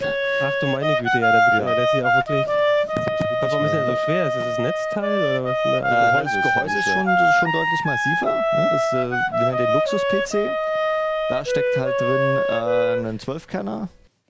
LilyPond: \new Staff \with { instrumentName = "clarinet" } { \time 4/4 \tempo 4 = 147 cis''2 dis''8 fis''8 f''4 | dis''4 f''8 dis''8 d''4 dis''4~ | dis''1~ | dis''16 d''4 dis''4 f''4 g''8.~ |
g''16 gis''4 f''4 ais''4 gis''8.~ | gis''16 e''2 fis''8 e''8 dis''8.~ | dis''16 cis''4 dis''2~ dis''8. | b'4 cis''2 b'4 | }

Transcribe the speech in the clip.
Ach du meine Güte, ja, der, Ja. ja. der ist ja auch wirklich. Gott, warum ist der so schwer? Ist das das Netzteil oder was? ist denn da? Äh, Gehäuse das ist Gehäuse ist schon schon, schon deutlich massiver. Ja, das, äh, wir nennen den Luxus-PC. Da steckt halt drin äh, ein 12-Kerner.